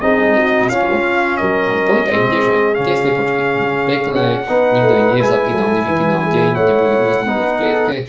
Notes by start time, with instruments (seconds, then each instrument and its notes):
0.00 tuba C4, trombone D#4, horn G#4, trumpet D#5
0.36 horn F#4
0.68 tuba C#4, trombone C#4, horn F4, trumpet F5
1.36 tuba F#3, horn A#4, trumpet D#5
2.09 tuba G#3, trombone C4, horn G#4
2.74 tuba C#3, trombone C#4, trumpet F5
4.12 tuba C#4, trumpet F#5
4.48 tuba B3, trombone D#4, horn B4
4.81 tuba A3
5.19 tuba G#3, trombone E4, trumpet G#5
5.50 tuba F#3, horn A4
5.86 tuba E3, horn B4
6.22 horn G#4
6.54 tuba A3, horn C#5, trumpet F#5
7.24 tuba B3, trombone D#4, horn B4
7.59 horn A4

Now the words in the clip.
nejaký príspevok. Ale pointa inde, že tie sliepočky boli pekné, nikto ich nevzapínal, nevypínal deň, neboli uväznené v klietke